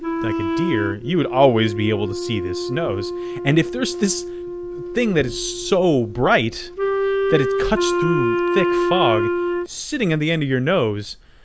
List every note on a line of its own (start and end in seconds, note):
0.00 0.94 E4
0.94 6.75 F4
6.77 7.73 G4
7.73 9.66 F4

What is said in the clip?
like a deer you would always be able to see this nose. And if there's this thing that is so bright that it cuts through thick fog sitting on the end of your nose